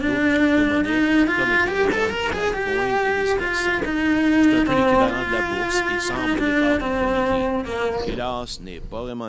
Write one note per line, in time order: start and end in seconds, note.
0.00 0.84 D4
0.84 1.27 D#4
1.27 1.67 F4
1.67 1.88 G4
1.91 2.09 A4
2.09 2.31 A#4
2.32 2.53 G#4
2.53 3.38 G4
3.39 3.81 F4
3.85 4.66 D#4
4.66 5.08 C4
5.08 6.15 F4
6.16 6.37 D#4
6.38 6.80 D4
6.80 7.64 C4
7.64 8.07 A#3